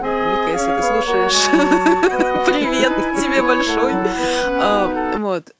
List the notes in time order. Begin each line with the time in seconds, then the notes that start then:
0.00 C4 G#4 D#5 G#5
0.52 C#4 C#5 F5
0.79 B3
1.05 A#3 F#4 F#5
1.31 G#3 G#5
1.53 F#3 A5
2.05 B3 D#5 F#5
2.60 E4 B4 G#5
2.87 D#4
3.12 C#4 C#5
3.39 B3
3.66 A3 F#5
3.87 F#3 A4
4.16 B3 B4
4.41 C#4
4.65 B2 D#4
4.94 A4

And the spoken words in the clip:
Вика, если ты слушаешь, привет тебе большой. Э, вот.